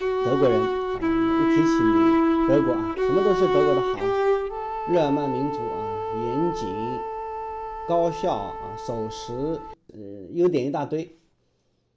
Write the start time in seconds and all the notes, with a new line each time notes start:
0.00 F#4
1.00 E4
2.96 F#4
3.99 G4
4.49 A4